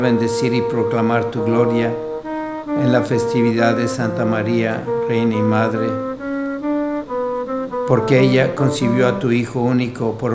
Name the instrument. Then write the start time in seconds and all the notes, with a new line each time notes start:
bassoon
0.00 A#3
1.34 D#3
2.23 D#4
2.65 D4
3.09 A#3
3.56 C4
3.98 F3
4.84 A#3
5.31 B3
5.73 C4
6.17 C#4
6.60 D4
7.07 B3
7.46 C4
7.70 B3
7.94 A3
8.15 G3
8.37 F3
8.55 D3
8.79 G3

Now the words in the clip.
bendecir y proclamar tu gloria en la festividad de Santa María, Reina y Madre, porque ella concibió a tu Hijo único por